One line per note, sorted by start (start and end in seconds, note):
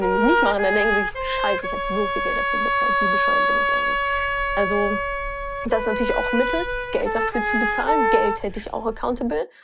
0.00 0.54 A#4
0.57 1.11 G#4
1.14 1.62 C5
1.62 5.68 C#5
5.70 7.04 B4
7.04 7.31 A4
7.32 7.86 G#4
7.86 8.40 A4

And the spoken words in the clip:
nämlich nicht machen, dann denken sie sich, scheiße, ich habe so viel Geld dafür bezahlt. Wie bescheuert bin ich eigentlich? Also, das ist natürlich auch Mittel, Geld dafür zu bezahlen. Geld hätte ich auch accountable.